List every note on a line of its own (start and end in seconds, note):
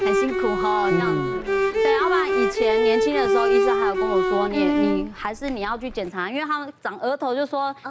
0.00 0.28 G4
0.30 1.42 F#4
1.46 1.74 G4
1.74 2.00 A4
2.00 2.26 F#4
2.26 2.54 G4
2.55 3.11 A4
3.11 3.94 G4
3.94 4.50 F#4
4.52 5.08 D4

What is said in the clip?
很辛苦哈，这样子。对，要不然以前年轻的时候，医生还有跟我说，你你还是你要去检查，因为他们长额头就说，